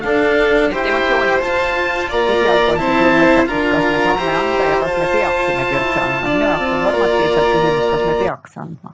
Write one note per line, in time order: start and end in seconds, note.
0.00 0.71 D4
0.00 0.71 A4
0.00 0.69 F5
0.71 1.41 E4
0.71 1.40 G4
0.71 2.09 C5
0.71 1.41 G5
1.41 2.77 F4
1.41 2.10 F4
1.41 2.10 A5
2.09 2.79 A#3
2.09 2.78 D5
2.09 2.74 A#5
2.74 3.48 C4
2.74 3.46 E4
2.74 3.48 C5
2.74 3.43 A5
3.46 4.17 D4
3.46 4.15 F4
3.46 4.17 A#4
3.46 4.85 A#5
4.17 4.85 E4
4.17 4.82 G4
4.17 6.24 C5
4.82 8.27 F4
4.82 5.71 F4
4.82 6.93 A5
5.71 6.22 E4
6.22 6.57 D4
6.22 8.29 D5
6.58 6.92 C4
6.93 8.29 A#3
6.93 8.29 A#5